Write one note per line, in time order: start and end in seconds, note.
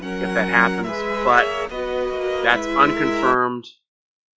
0.00 0.85 F#3
0.00 0.83 C#4
0.00 0.86 A#4
0.00 0.83 F#5
0.83 1.29 G#3
0.83 1.70 G#4
0.83 1.27 B4
0.83 1.66 E5
1.27 1.69 A#3
1.27 1.69 C#5
1.69 2.09 B3
1.69 2.51 F#4
1.69 2.93 B4
1.69 2.51 D#5
2.09 2.51 A#3
2.51 3.35 G#3
2.51 3.35 E4
2.51 3.35 E5
2.93 3.34 A#4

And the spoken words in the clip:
if that happens, but that's unconfirmed,